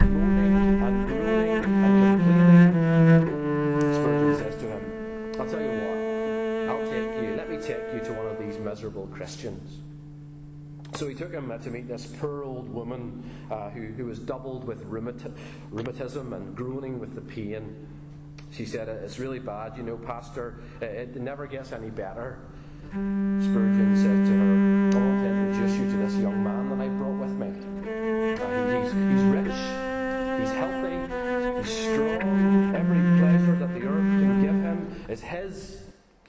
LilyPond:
\new Staff \with { instrumentName = "cello" } { \time 4/4 \tempo 4 = 55 g4 a8 g8 f8 e8 d4 | a1 | d1~ | d1~ |
d1~ | d4 g2.~ | g4. a8 b8 g8 c'4~ | c'8 b8 a8 g8 f4 g4 | }